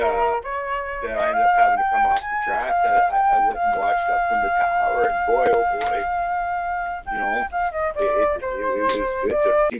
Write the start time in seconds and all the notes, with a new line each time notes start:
0.00 A#4
0.43 C#5
1.13 D#5
1.33 F5
1.76 G5
2.20 G#5
2.67 F5
3.10 G5
3.53 F5
7.05 G5
7.51 F5
7.71 D#5
7.94 D5
8.41 C5
9.30 D5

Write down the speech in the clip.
uh, that I ended up having to come off the track, I, I, I went and watched up from the tower, and boy, oh boy, you know, it, it, it, it was good to see